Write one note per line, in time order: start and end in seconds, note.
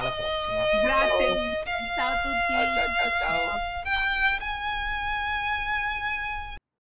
0.00 1.65 D#5
1.65 3.84 F5
3.84 4.39 G5
4.40 6.58 G#5